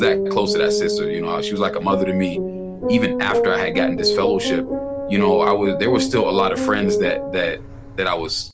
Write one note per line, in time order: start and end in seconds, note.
0.00 0.44 G3
0.44 1.85 G#3
1.89 2.34 C#4
2.34 2.81 F#3
2.82 3.29 B3
3.30 3.73 A#3
3.73 3.96 C4
3.96 4.19 G#3
4.21 4.43 A#3
4.43 4.66 C4
4.69 5.15 C#4
5.15 5.62 G#3
5.62 5.84 C#4
5.84 6.08 C4
6.13 6.33 C#4
6.33 6.55 A#3
6.55 6.78 C4
6.80 7.03 G#3
7.04 7.51 C#4